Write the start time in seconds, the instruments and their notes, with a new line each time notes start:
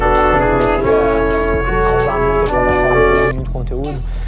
0.00 tuba B3, trombone D4, horn F#4, trumpet A4
0.39 horn E4, trumpet G#4
0.80 tuba A3, trombone C#4, trumpet C#5
1.64 tuba F#3, trombone F#4, horn A4
2.06 trombone E4, horn G#4
2.47 tuba B3, trombone D4, horn F#4, trumpet D5
2.92 tuba A3, trombone C#4